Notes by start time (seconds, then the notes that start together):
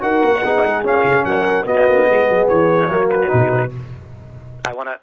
0.00 D#4 F#4 A#4 F#5
0.22 A#3
0.43 B3 D#4 G#4
0.63 G#3
0.83 C#4 F5
1.03 C#3
1.24 F#3 A#4 F#5
1.64 B3 F#4 D#5
1.87 A#3
2.09 G#3 G#4
2.29 F#3
2.47 E3 C#5
2.88 F#3 A#3 F#4
3.10 B4
3.27 B2 D#4